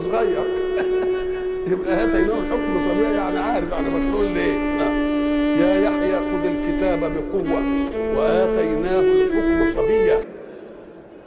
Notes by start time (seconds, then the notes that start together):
0.00 F#4
1.86 E4
2.32 D4
3.75 C#4
4.19 D4
7.44 C#4
7.92 A3
8.85 F#4
9.29 E4
9.75 A4